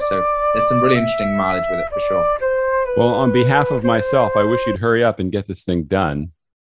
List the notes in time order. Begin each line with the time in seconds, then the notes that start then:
0.00 D5
0.94 E5
1.90 D5
2.40 C5
2.84 B4
3.83 C5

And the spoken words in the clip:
So there's some really interesting mileage with it for sure. Well, on behalf of myself, I wish you'd hurry up and get this thing done.